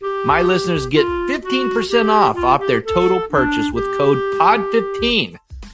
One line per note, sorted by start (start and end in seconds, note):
0.01 0.92 G4
0.92 1.39 F4
1.42 1.88 F#4
1.88 2.33 G4
2.33 2.56 F4
2.58 2.81 G4
2.84 3.30 A4
3.30 3.73 D4
3.73 5.13 G4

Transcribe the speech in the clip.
My listeners get 15% off off their total purchase with code POD15.